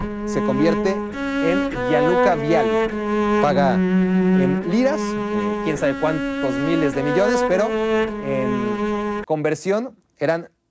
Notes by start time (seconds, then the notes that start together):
0.00 G#3
1.13 C#4
1.74 B3
2.31 A3
2.90 G#3
3.46 F#3
4.62 G#3
5.77 C#4
6.93 B3
7.51 A3
8.08 G#3